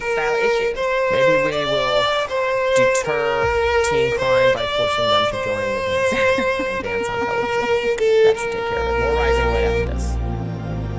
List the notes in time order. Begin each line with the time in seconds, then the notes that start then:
0.00 A#4
0.75 C5
1.51 D5
2.29 C5
3.03 A#4
4.17 C5
4.56 D5
5.31 C5
6.83 A#4
7.98 A4
8.34 A#4